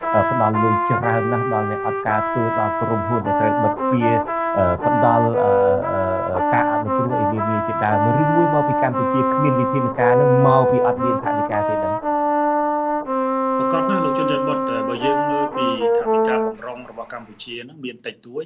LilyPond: \new Staff \with { instrumentName = "trombone" } { \time 4/4 \tempo 4 = 116 e'4 f'4 g'2 | e'2~ e'16 d'4 c'8 d'16~ | d'16 e'4 d'4 b4 e'8.~ | e'16 d'4 c'8 d'8 e'4 d'8.~ |
d'4~ d'16 c'2 b8.~ | b4~ b16 c'8 d'8 dis'4 d'8.~ | d'4~ d'16 c'2~ c'8.~ | c'4 d'4 c'8 ais8 a4 | }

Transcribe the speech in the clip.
ផ្ដល់លុយច្រើនណាស់ដល់អ្នកអត់ការធ្វើដល់ក្រុមហ៊ុនដែលត្រូវបិទទ្វារផ្ដល់ការអនុគ្រោះអីនានាជាដើមឬមួយមកពីកម្ពុជាគ្មានវិធានការនឹងមកពីអត់មានថវិកាទេដឹងប្រកាសណាស់លោកជនច័ន្ទបុតបើយើងមើលពីថាវិការបំរុងរបស់កម្ពុជានឹងមានតិចតួច